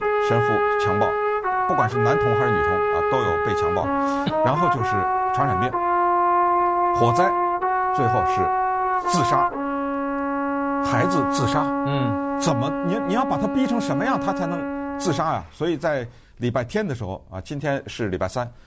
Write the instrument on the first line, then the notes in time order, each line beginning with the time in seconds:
trombone
0.00 G#4
1.43 F#4
1.91 G#4
3.82 C#4
4.29 D#4
4.53 F4
4.77 F#4
5.71 F4
7.61 F#4
9.04 F4
9.53 C#4